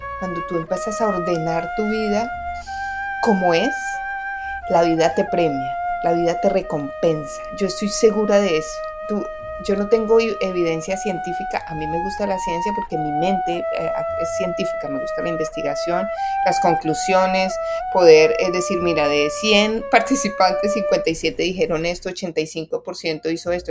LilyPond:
\new Staff \with { instrumentName = "flute" } { \time 4/4 \tempo 4 = 91 cis''4 dis''4 f''2 | g''2. f''8 g''16 gis''16 | f''2 dis''2~ | dis''1~ |
dis''8 fis''4 gis''4 ais''4 fis''8~ | fis''8 e''2 dis''4 e''8~ | e''8 g''4 fis''4 e''8 fis''8 e''8 | d''2 cis''4 d''4 | }